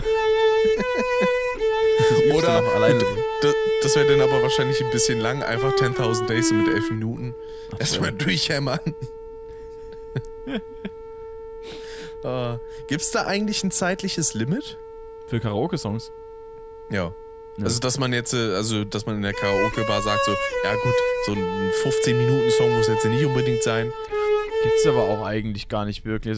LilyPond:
\new Staff \with { instrumentName = "violin" } { \time 4/4 \tempo 4 = 76 a'4 b'4 a'4 b'4 | a'2. g'8 fis'8 | e'4 a'2.~ | a'1~ |
a'1~ | a'1~ | a'8 b'8 cis''4 b'4 a'4~ | a'2~ a'8 gis'8 a'4 | }